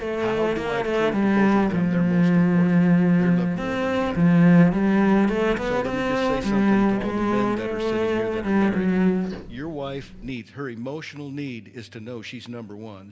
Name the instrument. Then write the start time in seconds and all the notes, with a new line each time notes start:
cello
0.00 A3
0.56 A#3
0.85 A3
1.12 G3
1.72 F3
3.57 C4
4.15 F3
4.72 G3
5.28 A3
5.57 B3
5.85 C4
6.43 G3
7.03 G#3
7.57 A3
8.43 G3
8.75 F#3